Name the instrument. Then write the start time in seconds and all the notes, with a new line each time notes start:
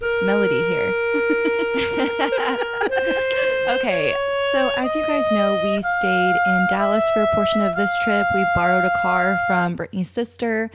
clarinet
0.00 A#4
2.89 C5
3.88 C#5
4.82 D#5
5.82 F5
6.77 E5
7.74 F5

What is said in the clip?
melody here. okay. So, as you guys know, we stayed in Dallas for a portion of this trip. We borrowed a car from Brittany's sister.